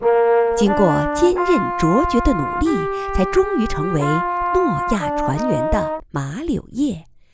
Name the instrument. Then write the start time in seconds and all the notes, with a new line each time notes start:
trombone
0.01 A#3
0.65 D4
1.37 F4
2.65 G4
4.01 F4
4.99 D4
5.34 D#4